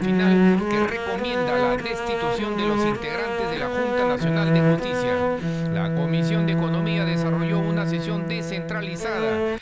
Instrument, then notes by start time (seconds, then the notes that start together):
cello
0.00 F#3
0.59 G#3
0.89 A#3
1.19 B3
1.79 A#3
2.38 G#3
2.95 A#3
3.59 B3
4.19 E3
4.79 B3
5.41 E3
8.99 A3